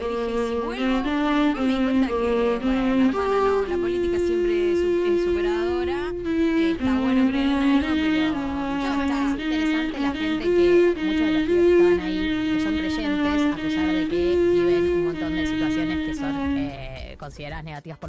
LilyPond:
\new Staff \with { instrumentName = "viola" } { \time 4/4 \tempo 4 = 115 ais4. c'8 d'4 c'4 | ais4 c'4 g'4 f'4~ | f'1 | e'4 c'4 cis'4 dis'4 |
cis'2 dis'4 cis'8 dis'8 | f'4 dis'4 f'4 dis'4~ | dis'4 d'4 dis'4 f'4~ | f'4 dis'2 cis'4 | }